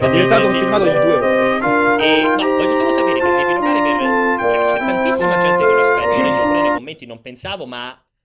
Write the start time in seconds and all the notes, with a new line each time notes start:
0.00 C3 G4 C5 D#5
0.39 C4
0.82 B3 D5
1.20 C4 C5 D#5
1.61 D4 F4 A#4 F5
1.99 D#4 G5
2.23 F4
2.40 G4 C5 A#5
2.80 E4
3.19 F4 A5
3.59 D4 D5 A#5
3.99 C4 A4 A5
4.38 A#3 D5 G5
4.79 C4 E4 C5
5.18 F3 F4 A5
5.60 A3 F5
5.98 A#3 D5 A#5
6.17 C4
6.41 D4